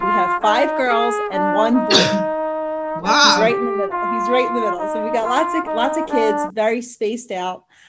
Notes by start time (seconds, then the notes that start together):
0.00 F4
0.42 D#4
0.87 G#4
1.32 D4
1.73 D#4
3.05 D4
3.48 G4
3.91 F4
4.78 D#4
5.24 F4
5.65 D#4
6.09 D4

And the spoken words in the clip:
We have five girls and one boy. Wow. He's right in the middle. He's right in the middle. So we got lots of lots of kids, very spaced out.